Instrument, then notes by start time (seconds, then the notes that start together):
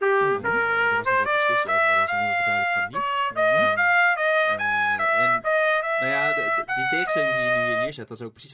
trumpet
0.01 G4
0.43 A#4
1.05 C5
1.25 D5
1.67 E5
2.07 F5
2.93 C#5
3.35 D#5
3.77 F5
4.16 D#5
4.58 G#5
4.98 E5
5.44 D#5
5.82 E5
6.67 F#5
7.07 D#5